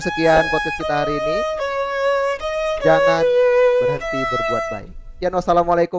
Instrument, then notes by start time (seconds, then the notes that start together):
violin
0.00 G#5
0.80 D#5
1.59 C#5
2.40 D#5
2.80 C#5
3.17 B4
4.00 E5